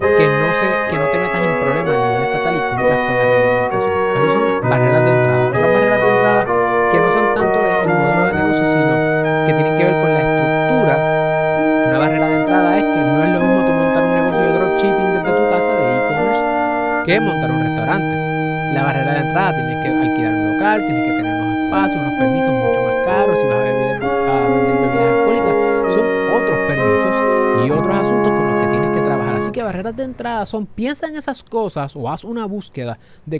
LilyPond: <<
  \new Staff \with { instrumentName = "trumpet" } { \time 4/4 \tempo 4 = 65 dis''4 e''4 fis''4 dis''4 | cis''4 b'4 dis''4 d''4 | dis''8 f''8 fis''4 g''2~ | g''4 f''8 g''4 gis''4 g''8~ |
g''8 f''2 g''4.~ | g''2~ g''8 f''8 g''4~ | g''4 gis''4 f''2 | dis''2 cis''2 | }
  \new Staff \with { instrumentName = "horn" } { \time 4/4 c''4 cis''2 b'4 | ais'4 fis'4 b'4 ais'4~ | ais'1~ | ais'2~ ais'8 c''4 g'8~ |
g'8 c''4 ais'2~ ais'8~ | ais'1 | c''2 gis'4 ais'4~ | ais'4 gis'8 fis'8 f'2 | }
  \new Staff \with { instrumentName = "trombone" } { \time 4/4 gis'2 fis'2~ | fis'8 cis'8 dis'4 gis'8 fis'8 f'4 | fis'8 d'8 dis'2.~ | dis'1~ |
dis'4. d'4 dis'4.~ | dis'1~ | dis'2 cis'2~ | cis'4 c'4 gis2 | }
  \new Staff \with { instrumentName = "tuba" } { \time 4/4 gis4 cis'8 b8 ais4 b4 | fis4 b,4 b8 gis8 ais8 gis8 | fis8 f8 dis2.~ | dis8 dis'4 d'4 c'4 ais8~ |
ais8 gis4 ais4 dis4.~ | dis4. dis'2 d'8 | c'8 ais8 gis4 cis'8 c'8 ais8 gis8 | fis4 gis4 cis2 | }
>>